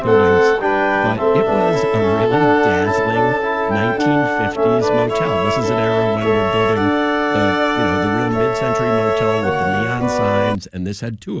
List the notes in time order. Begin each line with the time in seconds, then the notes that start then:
0.00 A3 C4 A4 F#5
0.59 G3 D4 B4 G5
1.16 A3 C4 A4 E5
1.45 B3 D4
1.73 C#4 E4
2.00 A3 C#4
2.29 D4 F#5
2.83 C#4 E4 A5
3.13 D4
3.42 E4
3.69 G5
3.96 D4 F#5
4.54 A3 C#4 E5
4.79 D4 B4 D5
5.09 E4 C#5 E5
5.62 C#4 A4
6.20 A3 A4 C#5
6.75 D4 D5 F#5
8.31 A3 C#5 E5
9.42 A#3 F#4 F#5
9.99 B3 B4 D5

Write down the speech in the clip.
buildings, but it was a really dazzling 1950s motel. This is an era when we're building the, you know, the real mid-century motel with the neon signs, and this had two